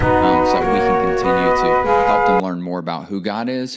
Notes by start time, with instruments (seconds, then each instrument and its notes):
0.00 double bass B3, saxophone D#4, flute F#4 B4
0.62 double bass A#3, saxophone F#4, flute C#5
1.22 double bass B3, flute B4 D#5
1.83 double bass G#3, saxophone G#4, flute F5